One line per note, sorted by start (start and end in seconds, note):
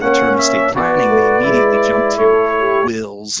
0.00 0.73 A#3
0.00 0.72 C#4
0.00 0.75 C#5
0.00 0.36 F#5
0.37 0.74 E5
0.74 1.08 B3
0.74 1.42 F#4
0.74 2.18 B4
0.74 2.17 D5
1.08 1.44 A3
1.42 2.17 G#3
1.42 2.86 E4
2.17 2.88 A3
2.17 2.54 A4
2.17 2.88 C#5
2.59 2.88 G4